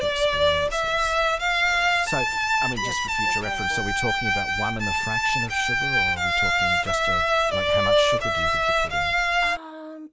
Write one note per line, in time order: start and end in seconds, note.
0.00 0.68 D5
0.71 1.39 E5
1.39 2.06 F5
2.06 2.74 A5
2.76 3.08 B5
3.08 3.42 A5
3.42 4.79 G5
4.79 5.47 A5
5.49 6.16 G5
6.16 6.84 F5
6.86 7.51 E5
7.51 8.19 D5
8.21 8.89 E5
8.89 9.57 F5